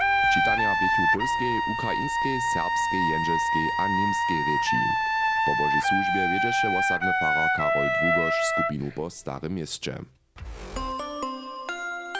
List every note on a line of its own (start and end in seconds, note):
0.00 0.57 G5
0.57 1.16 A5
1.19 4.66 A#5
4.66 5.83 A5
5.83 6.99 G5
7.00 7.58 F#5
7.58 8.75 E5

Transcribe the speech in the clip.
Čitanja běchu polskiej, ukrajinskiej, serbskiej, jędzelskiej a niemskiej reči. Po Bożej służbie wiedziesze osadny farar Karol Dwugosz skupinu po Starym Mieście.